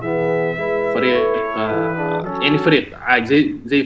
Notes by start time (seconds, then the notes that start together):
0.00 E3 B3 G#4 E5
0.57 G#3 E4 B4
1.13 A3 C#5
1.41 A4
1.66 E3 B4
1.96 D4 G#4
2.21 F#3 C#4 F#4 A4